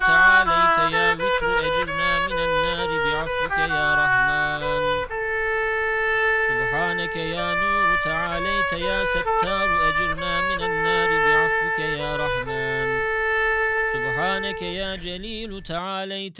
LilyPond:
\new Staff \with { instrumentName = "oboe" } { \time 4/4 \tempo 4 = 130 fis'4 e'4 a'8 b'8 ais'8 b'8 | cis''4 b'4 ais'4 b'8 g'8 | fis'2 b'4 a'4~ | a'1 |
d''2 cis''4 b'4 | a'8 d''4. cis''4 a'4~ | a'2 b'4 a'4~ | a'1 | }